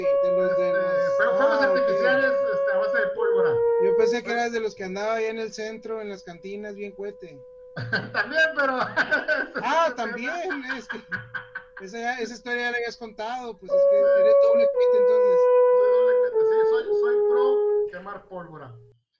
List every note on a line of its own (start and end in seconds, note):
0.00 3.16 C#5
3.16 4.20 A#4
4.20 13.67 B4
13.68 14.74 C#5
14.74 16.32 B4
16.32 16.84 A4
16.86 17.91 G#4